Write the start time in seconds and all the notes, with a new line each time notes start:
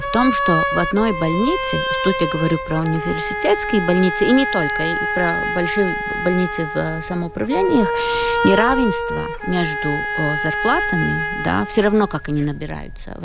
0.00 C#5
0.95 C5
2.83 G#4
7.49 A#4
9.40 G#4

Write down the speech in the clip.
В том, что в одной больнице, тут я говорю про университетские больницы, и не только, и про большие больницы в самоуправлениях, неравенство между зарплатами, да, все равно как они набираются, в